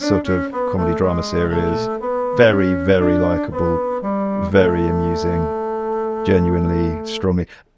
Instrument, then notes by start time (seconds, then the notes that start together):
bassoon
0.00 D4
0.23 C#4
0.52 B3
0.76 A3
1.00 G#3
1.50 A3
2.00 B3
2.47 C#4
2.99 D4
3.51 B3
4.01 G3
4.52 A3